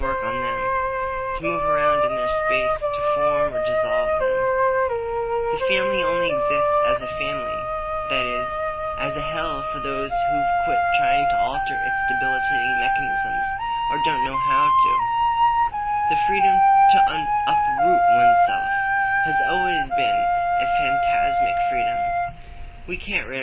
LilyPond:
\new Staff \with { instrumentName = "flute" } { \time 4/4 \tempo 4 = 86 c''2 d''4 dis''4 | d''4 dis''4 c''4 ais'4 | c''4 d''4 dis''2~ | dis''2~ dis''8 f''4.~ |
f''8 g''2. ais''8~ | ais''8 c'''4 ais''4 gis''4 g''8~ | g''8 gis''4 f''4 g''4.~ | g''8 f''2.~ f''8 | }